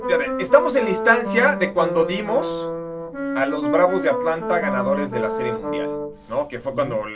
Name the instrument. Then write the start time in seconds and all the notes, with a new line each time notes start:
bassoon
0.00 B3
0.24 C4
0.47 B3
0.74 A3
1.23 G3
1.74 F3
2.23 E3
3.12 C#4
3.60 D4
3.86 C#4
4.07 B3
4.39 A3
4.59 G3
5.10 A3
5.60 D3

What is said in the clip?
Fíjate, estamos en la instancia de cuando dimos a los Bravos de Atlanta ganadores de la Serie Mundial. ¿no? Que fue cuando